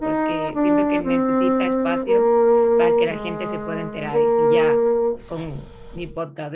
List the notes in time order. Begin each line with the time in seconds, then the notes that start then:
0.00 D#4
0.54 D4
1.03 C4
2.05 A#3
3.08 G#3
4.11 A#3